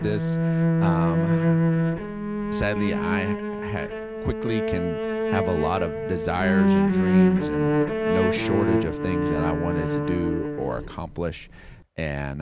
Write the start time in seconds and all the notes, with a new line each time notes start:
0.00 E3
1.98 G#3
3.89 A3
6.39 G3
6.88 F#3
7.39 D3
7.88 A3
8.36 A2
8.86 D3